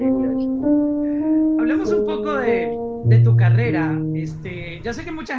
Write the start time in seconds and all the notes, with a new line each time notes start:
0.00 C4
0.62 D4
1.20 D#4
1.84 G#3
2.44 A#3
3.03 A#2
3.64 D#3